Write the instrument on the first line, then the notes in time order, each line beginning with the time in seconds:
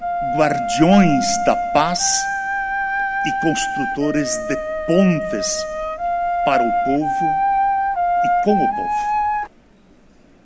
flute
0.00 F5
1.98 G5
3.99 D#5
5.97 F5
7.00 G5
7.95 F5
8.47 G5
8.70 G#5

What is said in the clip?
guardiões da paz e construtores de pontes para o povo e com o povo.